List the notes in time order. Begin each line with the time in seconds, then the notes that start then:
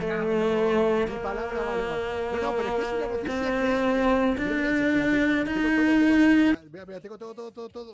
0.00 A3
1.07 A#3
3.27 C4
4.37 D4
5.46 D#4